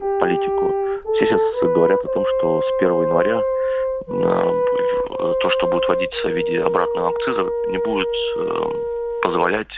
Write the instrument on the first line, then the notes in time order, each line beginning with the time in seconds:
horn
0.00 G4
1.04 A4
1.53 B4
2.05 C5
4.07 B4
5.11 C5
6.12 A#4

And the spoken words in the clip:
политику. Все сейчас говорят о том, что с 1 января э, то, что будет вводиться в виде обратного акциза, не будет э, позволять